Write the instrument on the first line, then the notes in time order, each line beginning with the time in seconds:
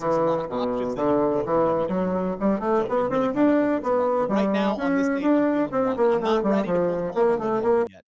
bassoon
0.00 E3
0.49 B2
0.95 D3
1.45 E3
1.88 F#3
2.40 G3
2.59 A3
2.89 B3
3.09 C4
3.34 D4
3.82 B3
4.28 G3
4.76 C#4
5.21 D4
5.71 C4
5.96 A#3
6.20 A3
6.42 G3
6.65 F3
7.14 A#3
7.38 A3
7.62 A#3